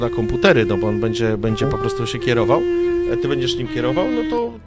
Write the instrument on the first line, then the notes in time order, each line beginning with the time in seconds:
viola
0.00 F4
1.47 G4
2.19 F4
3.65 D#4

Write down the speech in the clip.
na komputery, no bo on będzie, będzie po prostu się kierował, e, ty będziesz nim kierował, no to,